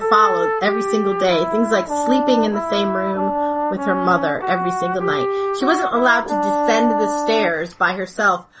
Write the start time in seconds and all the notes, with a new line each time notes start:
0.00 A4
0.64 G4
1.28 E4
1.87 D4
2.53 E4
3.15 D4
3.75 C#4
4.41 F#4
4.99 G4
5.61 F#4
5.93 E4
6.28 D4